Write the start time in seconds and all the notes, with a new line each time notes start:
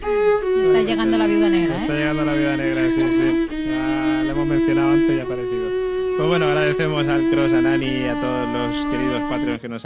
0.02 G#4
0.42 F#4
0.87 E4
1.76 D#4
2.61 E4
3.50 D#4
4.33 E4
5.22 F#4
6.95 E4
7.84 D4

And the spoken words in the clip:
Y está Vaya llegando la viuda negra, Está ¿eh? llegando la viuda negra, sí, sí. Ya lo hemos mencionado antes y ha aparecido. Pues bueno, agradecemos al Cross, a Nani y a todos los queridos Patreons que nos